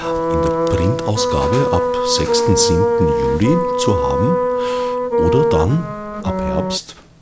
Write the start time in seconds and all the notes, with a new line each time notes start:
0.00 E3
1.13 B3
2.25 A#3
3.42 B3
5.09 A#3
5.67 G#3
6.23 F#3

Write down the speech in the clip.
In der Printausgabe ab 6. 7. Juli zu haben oder dann ab Herbst,